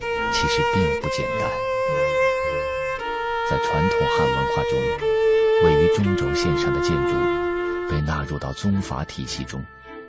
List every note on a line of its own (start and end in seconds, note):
0.00 1.00 A#4
1.01 2.99 C5
2.99 4.99 A#4
5.00 6.00 A4
6.05 8.00 F4